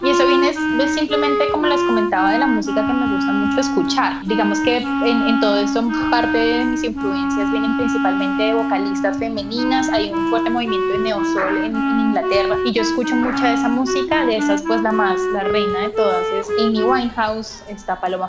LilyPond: \new Staff \with { instrumentName = "clarinet" } { \time 4/4 \tempo 4 = 113 f'4 dis'4 gis'4 f'4 | dis'4 cis'2. | dis'4 cis'2 dis'4~ | dis'4 cis'2.~ |
cis'2 dis'4 e'4 | fis'4 e'8 dis'8 cis'4 fis'4 | e'8 dis'8 cis'4 fis'8 e'8 d'8 e'8 | fis'4 gis'4 a'4 gis'8 fis'8 | }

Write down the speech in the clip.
y eso viene es, simplemente como les comentaba de la música que me gusta mucho escuchar. Digamos que en, en, todo esto parte de mis influencias vienen principalmente de vocalistas femeninas, hay un fuerte movimiento de neosol en, en Inglaterra y yo escucho mucha de esa música, de esas pues la más, la reina de todas es Amy Winehouse, está Paloma